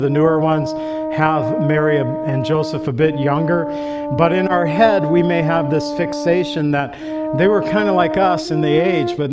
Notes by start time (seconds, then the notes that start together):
0.00 D#4
2.98 D4
6.97 D#4
8.44 F4